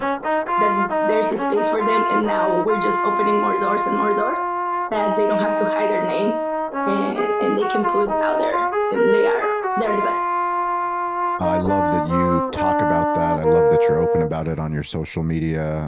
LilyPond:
\new Staff \with { instrumentName = "trombone" } { \time 4/4 \tempo 4 = 134 cis'8 dis'8 f'4 dis'4 cis'8 dis'8 | f'4 dis'4 f'2~ | f'2. dis'4~ | dis'2. cis'4 |
gis'4 fis'8 f'8 dis'4 f'8 gis'8 | ais'4 gis'8 fis'8 f'2~ | f'4. dis'8 d'4 c'4 | d'2 ais2 | }